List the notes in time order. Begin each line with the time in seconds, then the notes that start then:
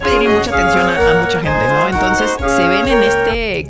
0.00 C#3 F4 G#4 C#5
0.25 F#4 D#5
0.46 C#4 G#4 C#5 F5
0.71 C4
0.93 A#3 A#4 F#5
1.42 G#3 D#4 C5 G#5
1.69 F4
1.89 D#4 F#4 A#4 F#5
2.16 C5
2.37 C#4 G#4 C#5 F5
2.88 A#3 A#4 G5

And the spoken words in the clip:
pedirle mucha atención a, mucha gente, ¿no? Entonces se ven en este